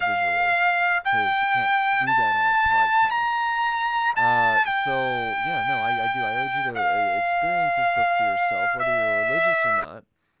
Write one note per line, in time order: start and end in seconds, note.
0.00 1.03 F5
1.04 2.06 G5
2.06 3.10 A5
3.10 4.13 A#5
4.16 4.65 A5
4.65 6.72 G5
6.74 8.79 F5
8.79 9.82 E5